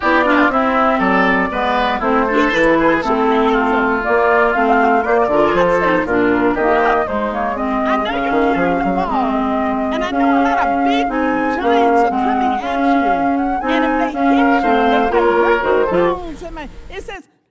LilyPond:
<<
  \new Staff \with { instrumentName = "flute" } { \time 4/4 \tempo 4 = 119 d''4 e''4 d''2 | c''4 b'4 a'2 | d''4 f''4 d''4 c''4 | ais'4 dis''4 c''8 cis''8 dis''4 |
f''2 dis''2 | f''2 gis''4 f''4 | fis''4 f''4. fis''8 gis''4 | f''2 cis''4 c''4 | }
  \new Staff \with { instrumentName = "oboe" } { \time 4/4 g'8 f'8 e'4 a'4 b'4 | e'8 a'4 gis'8 e'4 f'4~ | f'2~ f'8 ais'8 a'4 | f'4 g'4 dis'4 gis'4~ |
gis'1~ | gis'1~ | gis'1~ | gis'8 ais'8 c''4 ais'4. a'8 | }
  \new Staff \with { instrumentName = "clarinet" } { \time 4/4 e'8 d'8 c'2 b4 | c'8 d'8 e'4 c'2 | ais4 c'4 ais8 f'4 dis'8 | d'4 ais4 gis8 ais8 c'4 |
cis'2 c'2 | cis'2 dis'4 cis'4 | c'4 cis'2 dis'4 | cis'4 c'4 f'4 fis'8 f'8 | }
  \new Staff \with { instrumentName = "bassoon" } { \time 4/4 b4 c'4 fis4 gis4 | a4 e4 a2 | ais4 a4 ais8 d8 f4 | ais,4 dis4 gis2 |
cis8 dis8 f8 fis8 gis2 | cis'2 c'4 ais4 | gis4 cis'2 c'4 | cis'4 a4 ais4 dis8 f8 | }
>>